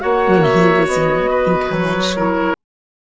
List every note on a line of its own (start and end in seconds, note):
0.00 0.87 A#3
0.00 2.14 F#4
0.00 1.30 C#5
0.00 0.42 F#5
0.42 0.85 E5
0.87 1.69 B3
0.87 1.73 D#5
1.30 2.15 B4
1.69 2.54 F#3
1.69 2.54 C#5
2.15 2.54 E4
2.15 2.54 A#4